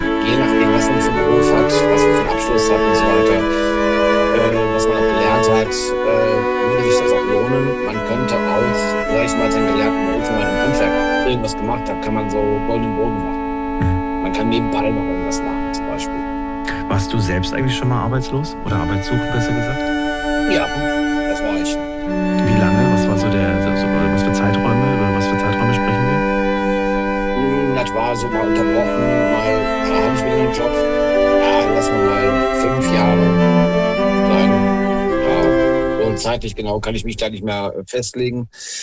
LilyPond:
<<
  \new Staff \with { instrumentName = "violin" } { \time 4/4 \tempo 4 = 53 a'4. b'8 cis''4 d''4 | cis''4 b'2 e''4~ | e''4 fis''8 g''8 e''2~ | e''1~ |
e''8 fis''2. a''8~ | a''8 g''2.~ g''8~ | g''4 e''2 d''4 | e''4 d''2 c''4 | }
  \new Staff \with { instrumentName = "violin" } { \time 4/4 e'4 fis'8 gis'8 a'4 b'4 | a'4 fis'2 b'4 | a'1~ | a'1~ |
a'1~ | a'8 b'2.~ b'8~ | b'2 a'4. g'8~ | g'4 a'4 g'2 | }
  \new Staff \with { instrumentName = "viola" } { \time 4/4 cis'4 d'4 e'2~ | e'4 d'2. | cis'4 d'4 cis'2~ | cis'1~ |
cis'8 d'2.~ d'8~ | d'1~ | d'4 e'8 d'8 c'4 d'4~ | d'8 c'4 b16 a16 b4 e'4 | }
  \new Staff \with { instrumentName = "cello" } { \time 4/4 a4 d4 a4 gis4 | a4 b2 gis4 | a4 b4 a2~ | a1~ |
a8 d'2. fis8~ | fis8 g2.~ g8~ | g4 gis4 a4 b4 | c'4 f4 g4 c4 | }
>>